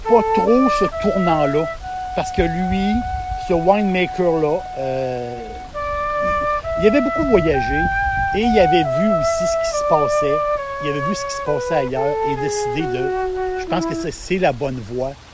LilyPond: \new Staff \with { instrumentName = "flute" } { \time 4/4 \tempo 4 = 136 a'4 d''4 e''2 | fis''1~ | fis''1~ | fis''4 d''2 e''4~ |
e''4 g''2 fis''4 | e''2 d''2 | cis''2 b'4 a'4 | gis'4 fis'2 e'4 | }